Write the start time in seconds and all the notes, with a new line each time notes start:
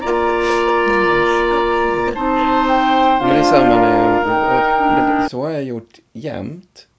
0.00 A#3 F4 D5 A#5
2.14 C4 D#4 C5 A5
2.67 G5
3.19 D4 F4 F5
3.71 A#4
4.22 D#4 G5
4.77 D4